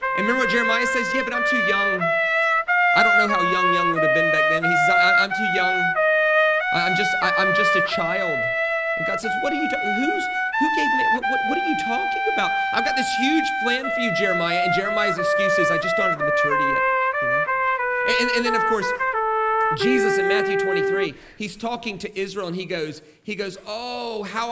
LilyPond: \new Staff \with { instrumentName = "trumpet" } { \time 4/4 \tempo 4 = 91 c''2 d''4 e''4 | f''4 cis''4 dis''4 f''4 | fis''4 dis''4 fis''4 d''4 | e''2 fis''2 |
a''4 g''2.~ | g''4 e''4 f''8 e''8 d''4 | e''8 d''8 c''4 d''8 c''8 b'4 | a'8 b'16 c''16 a'4 g'2 | }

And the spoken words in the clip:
And remember what Jeremiah says? Yeah, but I'm too young. I don't know how young young would have been back then. He says, I, am too young. I'm just, I, am just a child. And God says, What are you, ta- who's, who gave me, what, what, what are you talking about? I've got this huge plan for you, Jeremiah. And Jeremiah's excuse is, I just don't have the maturity yet, you know? And, and, and then, of course, Jesus in Matthew 23, he's talking to Israel and he goes, he goes, "Oh, how